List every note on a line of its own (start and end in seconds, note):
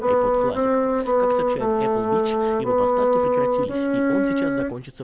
0.00 0.53 B3
0.54 1.04 C4
1.04 1.57 B3
1.59 2.63 A3
2.63 3.67 B3
3.67 4.72 C#4